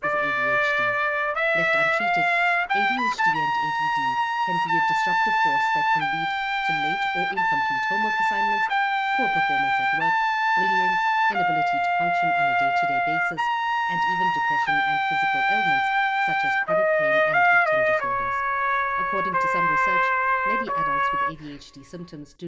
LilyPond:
\new Staff \with { instrumentName = "trumpet" } { \time 4/4 \tempo 4 = 90 d''2 e''4 f''4 | g''8 b''16 a''16 ais''2 a''4~ | a''4 g''2 a''4~ | a''4 g''2 a''4~ |
a''4 f''2. | ais''2 g''2~ | g''4 dis''4 f''8 dis''8 cis''4~ | cis''4 c''2 cis''4 | }